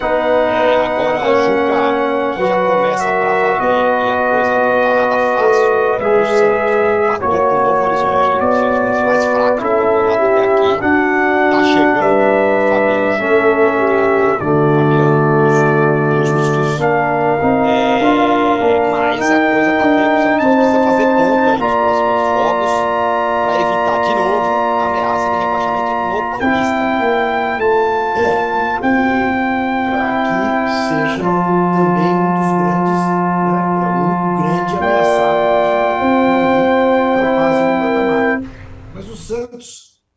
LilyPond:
<<
  \new Staff \with { instrumentName = "trumpet" } { \time 4/4 \tempo 4 = 50 fis''2~ fis''8 e''8 dis''4~ | dis''4 e''4 cis''4 d''4 | e''4 fis''4 e''2 | d''2 f''2 |
g''4 a''4 ais''2~ | ais''2 g''4 a''4 | g''2 a''2~ | a''4 g''2. | }
  \new Staff \with { instrumentName = "horn" } { \time 4/4 b'4 cis''4 b'8 ais'8 b'4~ | b'2 cis''4. b'8 | a'8 g'8 fis'4 b'4 a'8 g'8 | fis'2 ais'2~ |
ais'4 c''4 d''2~ | d''2 c''2~ | c''1~ | c''4 d''4 c''4. ais'8 | }
  \new Staff \with { instrumentName = "trombone" } { \time 4/4 dis'4 cis'4 fis'2~ | fis'4 gis'4 fis'2 | e'4 d'2 cis'4 | a2 d'8 dis'8 f'8 d'8 |
dis'2 f'2~ | f'2 e'4 f'4~ | f'4 e'4 f'2~ | f'2. e'4 | }
  \new Staff \with { instrumentName = "tuba" } { \time 4/4 b4 ais4 fis4 b4~ | b8 a8 gis4 ais4 b4 | cis'4 d'4 g4 a4 | d2 ais8 c'8 d'8 ais8 |
dis'8 d'8 c'4 ais2~ | ais2 c'8 ais8 a8 ais8 | c'2 f2~ | f4 ais4 c'2 | }
>>